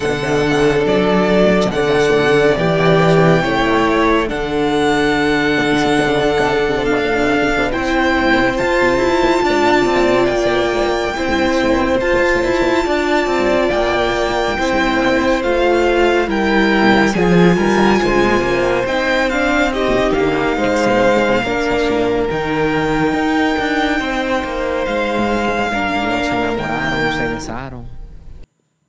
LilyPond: <<
  \new Staff \with { instrumentName = "violin" } { \time 4/4 \tempo 4 = 70 fis''4 d''4 fis''4 g''4~ | g''4 fis''2. | f''4 g''4 a''2 | g''2 a''2 |
g''2 f''4 g''4 | gis''2 g''8 f''8 dis''8 f''8~ | f''2 g''2~ | g''4 f''2 g''4 | }
  \new Staff \with { instrumentName = "violin" } { \time 4/4 a'2 d''2 | cis''4 a'2.~ | a'4 c''2 d''4~ | d''4 c''2 d''4~ |
d''4 c''2 ais'4 | gis'8 ais'8 c''2 g'4 | c''4 ais'2. | c''2 ais'2 | }
  \new Staff \with { instrumentName = "viola" } { \time 4/4 d'2 a'4 g'4 | e'4 d'2.~ | d'4 e'4 f'2~ | f'4 e'4 f'2~ |
f'4 e'4 f'4 e'4 | f'2 dis'8 d'8 dis'4~ | dis'4 d'4 dis'2~ | dis'2 d'4 ais4 | }
  \new Staff \with { instrumentName = "cello" } { \time 4/4 d4 fis4 d4 e4 | a4 d2. | d'4 c'4 f'8 e'8 d'8 c'8 | ais4 c'4 f'8 e'8 d'8 c'8 |
ais4 c'4 a4 g4 | f8 g8 gis8 ais8 c'4. ais8 | gis4 ais4 dis4 dis'8 d'8 | c'8 ais8 gis4 ais4 dis4 | }
>>